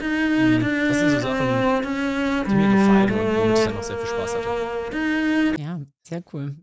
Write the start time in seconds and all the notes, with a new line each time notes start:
0.00 D#4
0.60 D4
1.21 C4
1.83 C#4
2.46 G3
3.09 A3
3.70 A#3
4.92 D#4